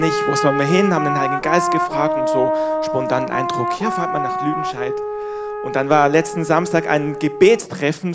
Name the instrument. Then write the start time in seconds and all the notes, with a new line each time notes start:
trombone
0.00 G#4
0.94 F#4
1.43 F4
1.90 D#4
3.30 F4
3.83 F#4
4.75 G#4